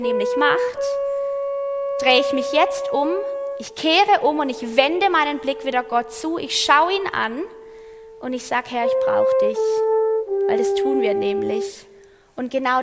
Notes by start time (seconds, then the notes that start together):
0.00 B4
0.74 C#5
3.67 A4
8.81 C5
9.54 A4
10.26 G4